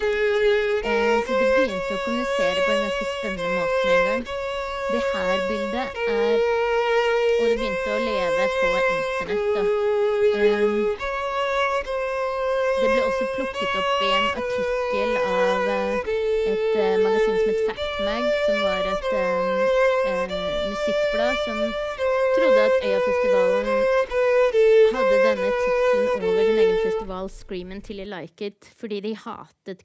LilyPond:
\new Staff \with { instrumentName = "violin" } { \time 4/4 \tempo 4 = 71 gis'4 ais'8 c''8 cis''2 | c''4 cis''2 ais'4~ | ais'4 c''2 gis'4~ | gis'4 cis''4 c''2 |
cis''4 b'2 a'4~ | a'4 d''4. c''4. | d''2 c''4 b'4 | c''8 b'8 a'8 c''8 b'4 a'4 | }